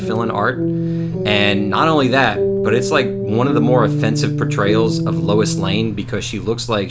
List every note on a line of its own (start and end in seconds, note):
0.00 0.54 F#3
0.54 1.12 E3
1.12 2.28 F#3
2.34 3.45 G3
3.45 4.60 D3
4.64 5.80 E3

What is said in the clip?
fill-in art, and not only that, but it's like one of the more offensive portrayals of Lois Lane because she looks like